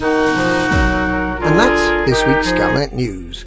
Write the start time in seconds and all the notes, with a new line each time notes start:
0.00 D#3 D#4 F#4 A#4
0.34 F3
0.69 F#3
1.38 D3 F4 G#4
2.08 D#3 D#4 G4
2.44 F3 G#4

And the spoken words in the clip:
And that's this week's Galnet News.